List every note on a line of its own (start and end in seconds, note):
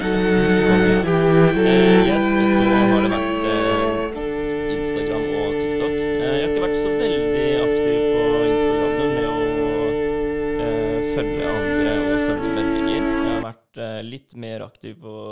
0.00 1.04 F#3
0.00 1.01 D#4
0.00 1.05 A4
0.00 1.03 F#5
1.01 1.54 E3
1.01 4.12 E4
1.01 1.56 G4
1.01 3.62 G5
1.54 2.06 F#3
1.54 2.07 A4
2.08 3.11 G3
2.08 3.08 B4
3.08 4.12 C#5
3.14 4.16 A3
3.62 13.43 F#5
4.14 11.40 D3
4.14 12.41 D4
4.14 13.43 A4
11.42 12.38 D4
12.38 13.41 C#4
12.38 13.43 E4